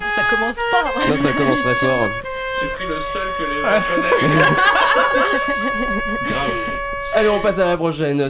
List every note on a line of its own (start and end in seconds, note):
0.00 0.53 G#4
0.56 0.84 A#4
0.84 1.12 C5
1.13 2.23 C#5
2.23 2.78 C5
2.78 7.78 C#5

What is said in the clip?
ça commence fort. Non, ça commence très fort. J'ai pris le seul que les gens connaissent. Allez, on passe à la prochaine.